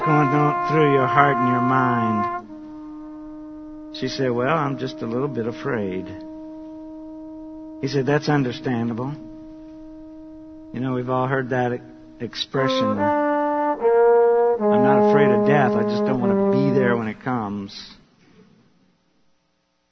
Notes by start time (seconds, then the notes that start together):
0.00 F4
2.41 D#4
12.55 C4
12.96 D4
13.80 A#3
14.58 G#3
16.19 G3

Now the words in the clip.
going on through your heart and your mind? She said, Well, I'm just a little bit afraid. He said, That's understandable. You know, we've all heard that expression. Uh, I'm not afraid of death. I just don't want to be there when it comes.